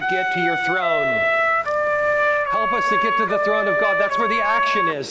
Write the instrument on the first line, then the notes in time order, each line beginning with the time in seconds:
trumpet
0.00 F#5
0.81 E5
1.65 D5
2.45 C#5
3.28 D5
4.09 C#5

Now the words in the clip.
get to your throne. Help us to get to the throne of God. That's where the action is,